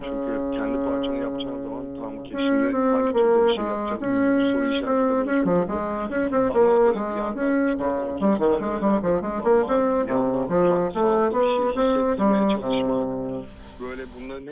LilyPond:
\new Staff \with { instrumentName = "bassoon" } { \time 4/4 \tempo 4 = 143 cis1~ | cis4. cis'4 c'4 ais8~ | ais8 gis4 cis'2 c'8~ | c'8 cis'8 f8 gis4 cis'8 c'8 ais8~ |
ais8 gis4 cis'4 cis4 g8 | dis8 gis8 g8 f8 gis8 ais8 c'4 | c4 f4 a4 b4 | c'4 g4 c2 | }